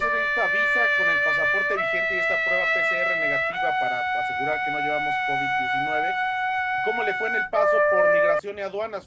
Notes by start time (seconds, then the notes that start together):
0.00 D5
1.76 E5
3.53 F#5
7.52 D5